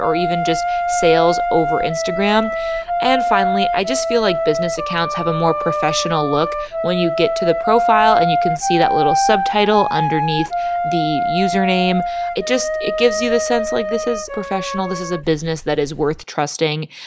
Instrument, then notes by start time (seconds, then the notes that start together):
flute
0.00 F5
1.88 E5
2.86 F5
3.82 E5
4.77 D5
6.70 E5
7.62 F5
8.60 G5
9.53 G#5
10.49 F5
12.37 D#5
14.27 C#5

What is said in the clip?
or even just sales over Instagram. And finally, I just feel like business accounts have a more professional look when you get to the profile and you can see that little subtitle underneath the username. It just it gives you the sense like this is professional, this is a business that is worth trusting.